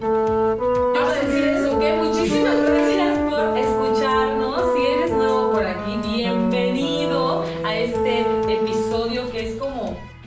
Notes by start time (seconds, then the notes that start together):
0.00 A3
0.57 B3
1.15 C#4
1.69 A3
2.27 D4
3.36 A3
4.52 B3
5.08 A3
5.63 G#3
6.23 F#3
6.78 E3
7.91 A3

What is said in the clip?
Yo iba a decir eso, que muchísimas gracias por escucharnos. Si eres nuevo por aquí, bienvenido a este episodio que es como,